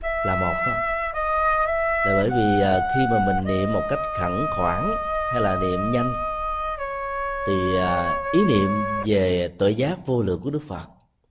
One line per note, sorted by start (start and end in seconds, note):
0.02 1.13 E5
1.13 1.66 D#5
1.66 2.23 E5
2.28 3.41 F#5
3.44 6.78 D#5
6.78 9.04 C#5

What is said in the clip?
là một thôi. Là bởi vì à, khi mà mình niệm một cách khẩn khoản hay là niệm nhanh thì à, ý niệm về tội giác vô lượng của đức phật,